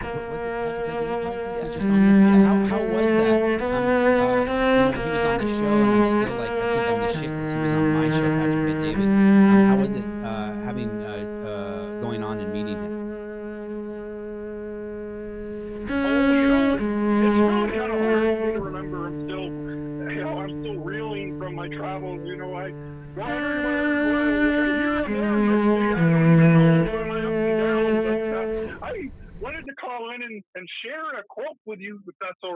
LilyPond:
\new Staff \with { instrumentName = "cello" } { \time 4/4 \tempo 4 = 67 ais2 g4 a4 | b4 c'8 ais8 gis4 ais4 | dis2 g4 gis4~ | gis1~ |
gis4.~ gis16 cis'4 gis4 a16~ | a8. d2.~ d16~ | d2 d'2 | gis4 e4 a2 | }